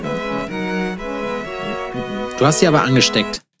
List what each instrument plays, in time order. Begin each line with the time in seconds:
0.00 cello G#3, saxophone B3, violin B4 E5
0.24 saxophone C#4
0.46 cello F#3, saxophone D#4, violin A#4 F#5
0.97 cello G#3, saxophone C#4, violin B4 E5
1.24 saxophone B3
1.44 cello A#3, saxophone F#4, violin C#5
1.93 cello B3, violin B4 D#5
2.38 cello A3
2.86 cello G#3, saxophone B3, violin E5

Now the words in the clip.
gar nicht mehr. Nee. Äh, nee. mm, mm. Du hast sie aber angesteckt.